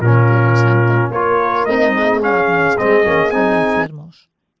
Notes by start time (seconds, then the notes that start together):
0.00 A#2 C#4 F4 A#4
1.10 A#3 F4 A#4 C#5
1.64 C4 D#4 D#5
1.95 G#4
2.21 C#4 F5
2.77 G#3 C4 D#5
3.04 A#3 C#4
3.30 C4 D#4 G#5